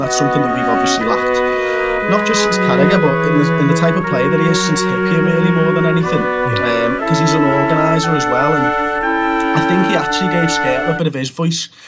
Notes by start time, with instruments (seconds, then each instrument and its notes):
0.00 clarinet B3, cello B3, trumpet F#4 D#5
0.49 cello C#4
0.99 cello B3, clarinet F#4, trumpet B4
1.53 cello A#3
2.01 cello G#3, clarinet G#4
2.52 cello F#3
3.01 cello E3, trumpet C#5
4.00 cello F#3, clarinet F#4, trumpet A#4
6.02 cello B3, trumpet B4 D5
6.53 cello C#4
6.98 clarinet E4, trumpet A4 E5
8.02 clarinet D4, cello D4, trumpet F#5
9.01 cello C#4, clarinet E4, trumpet G5
10.01 cello D4, clarinet D4, trumpet F#5